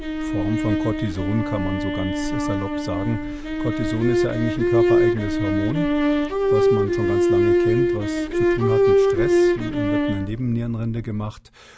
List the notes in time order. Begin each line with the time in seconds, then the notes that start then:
0.00 D#4
1.15 D4
3.43 D#4
4.01 F4
4.30 D#4
4.58 F4
5.18 D#4
5.74 D4
6.30 G4
6.87 F4
7.99 D#4
8.32 F4
8.59 G4
9.15 F4
9.59 D#4
9.71 D4